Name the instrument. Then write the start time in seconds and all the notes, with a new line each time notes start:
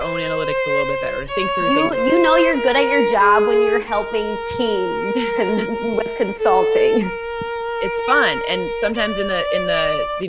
violin
0.00 C5
1.28 C#5
1.92 C5
2.53 A#4
3.19 G#4
3.86 A#4
6.38 A4
7.02 A#4
8.95 D5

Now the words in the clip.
own analytics a little bit better, to think through you, things. You know, you're good at your job when you're helping teams con- with consulting. It's fun. And sometimes in the, in the, you